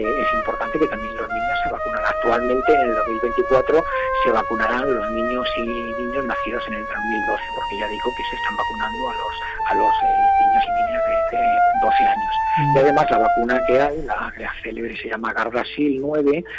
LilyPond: \new Staff \with { instrumentName = "flute" } { \time 4/4 \tempo 4 = 138 dis''4 cis''2 f''4 | dis''2 f''8 dis''8 cis''4~ | cis''4 c''4 cis''4 dis''4~ | dis''4 cis''2. |
gis''4 ais''2.~ | ais''2 a''4 g''4~ | g''8 f''8 e''4 f''4 g''4 | a''4. g''8 f''4 e''4 | }